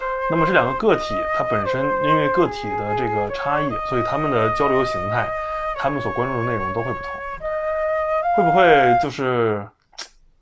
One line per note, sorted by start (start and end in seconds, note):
0.00 0.82 C5
0.87 1.65 D#5
1.65 2.44 C5
2.44 3.27 G#4
3.28 3.69 C#5
3.69 5.74 D#5
5.74 7.39 C#5
7.40 8.22 D#5
8.22 9.04 F5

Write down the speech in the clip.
那么这两个个体，它本身因为个体的这个差异，所以他们的交流形态，他们所关注的内容都会不同。会不会就是？